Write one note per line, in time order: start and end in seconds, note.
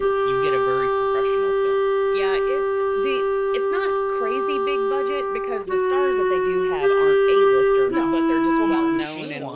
0.00 5.65 G4
5.67 6.80 F#4
6.80 7.90 G4
7.90 9.04 E4